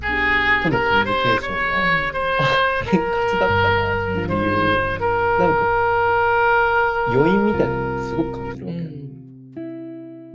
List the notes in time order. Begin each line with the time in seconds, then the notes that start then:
0.02 G#4
0.71 A#4
1.05 C5
1.41 C#5
2.13 C5
2.85 A#4
4.29 C5
5.00 A#4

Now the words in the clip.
とのコミュニケーションは、うん。あ円滑だったなっていう、なんか余韻みたいなのをすごく感じるわけ、うん。